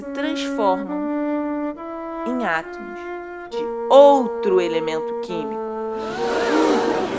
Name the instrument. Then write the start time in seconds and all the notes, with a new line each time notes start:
bassoon
0.00 C#4
0.86 D4
1.76 E4
2.61 F4
3.51 A#3
5.27 A3
6.16 A#3